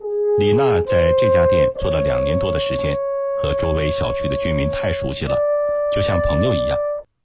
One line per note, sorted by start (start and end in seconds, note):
0.00 0.85 G#4
0.85 1.74 C5
1.75 5.25 C#5
5.25 7.02 D5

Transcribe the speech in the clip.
李娜在这家店做了两年多的时间，和周围小区的居民太熟悉了，就像朋友一样，